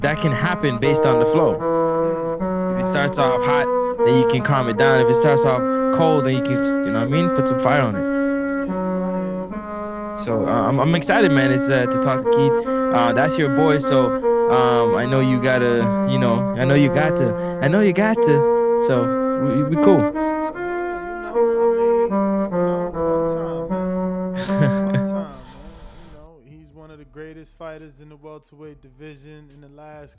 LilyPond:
\new Staff \with { instrumentName = "bassoon" } { \time 4/4 \tempo 4 = 76 gis4 dis4 e4 fis4 | b4 ais8 gis8 ais4 c'4 | cis'4 c'4 cis'4 fis4 | gis4 cis4 cis'4 c'8 ais8 |
c'4 cis'8 c'8 ais4 gis4 | g4 f2 ais4 | c'4 d'8 dis'8 f'4 ais4 | g8 f8 e4 fis4 g4 | }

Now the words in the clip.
That can happen based on the flow. Mm, If it starts off hot, then you can calm it down. If it starts off cold, then you can you know what I mean put some fire on it. I hear you. I hear you. So uh, I'm I'm excited, man. It's uh, to talk to Keith. Uh, that's your boy. So um, I know you gotta, you know, I know you got to, I know you got to. So we we cool. Yeah, you know, I mean, you know, one time, man. one time, man. You know, he's one of the greatest fighters in the welterweight division in the last